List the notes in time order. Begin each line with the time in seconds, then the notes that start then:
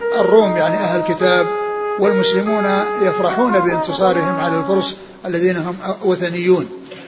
0.00 A#4
0.39 D#4
1.19 G#4
2.02 A#4
2.45 G#4
3.29 F#4
3.48 F4
3.70 D#4
3.88 C#4
4.00 B3
4.10 C#4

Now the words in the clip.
الروم يعني أهل الكتاب والمسلمون يفرحون بانتصارهم على الفرس الذين هم وثنيون.